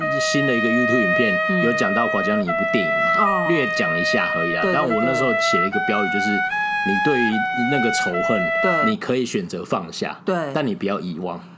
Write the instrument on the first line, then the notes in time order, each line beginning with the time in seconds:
trumpet
0.00 D#5
2.46 E5
3.25 D#5
4.89 E5
5.72 F#5
6.50 G#5
7.31 F#5
8.13 E5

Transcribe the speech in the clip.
新的一个 YouTube 影片，嗯、有讲到《垮江》你一部电影嘛？哦、略讲一下而已啦。但我那时候写了一个标语，就是你对于那个仇恨，对，你可以选择放下，对，但你不要遗忘。